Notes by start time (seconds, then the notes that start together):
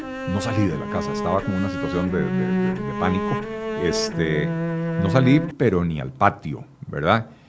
0.00 C4
0.70 G#3
1.42 C#4
2.08 F#3
2.76 G#3
3.43 A3
4.12 E3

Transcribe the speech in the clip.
no salí de la casa, estaba como una situación de, pánico. Este, no salí, pero ni al patio, ¿verdad?